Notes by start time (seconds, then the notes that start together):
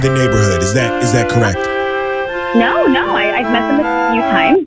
0.00 C4 G4 C5 E5
0.75 D4 F4 F5
1.14 B4
1.50 E4 G4 C5 G5
2.26 F4 A5
3.02 G#3 D5 G5
3.41 A3 E4 E5
3.80 B3 F5 A5
4.15 C#4 E5 G5